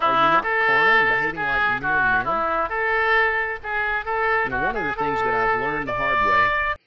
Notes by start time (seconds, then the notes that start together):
0.00 E4
0.43 A4
1.36 G#4
1.81 F#4
2.24 E4
2.69 A4
3.63 G#4
4.05 A4
4.50 F#4
4.74 G#4
4.96 A4
5.86 D5